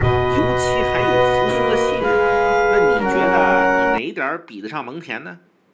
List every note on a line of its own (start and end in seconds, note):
0.00 0.98 B2
0.00 1.99 F#4
0.00 3.00 B4
0.00 2.01 D#5
0.98 1.48 B3
1.51 2.00 A#3
2.00 3.00 G#3
2.00 3.00 G#4
2.00 3.02 F5
3.00 3.98 F#3
3.00 3.98 C#4
3.00 3.98 A#4
3.00 3.98 F#5